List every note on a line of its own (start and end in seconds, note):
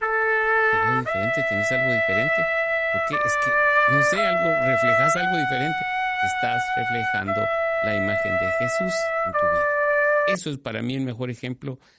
0.01 1.04 A4
1.05 3.11 E5
3.11 4.15 D5
4.16 5.16 E5
5.16 7.23 F#5
7.26 9.33 E5
9.33 10.35 D5